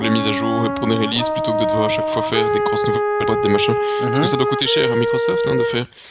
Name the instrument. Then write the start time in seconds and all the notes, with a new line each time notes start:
trombone
0.00 C#4
1.18 D#4
2.32 G#4
4.64 A#4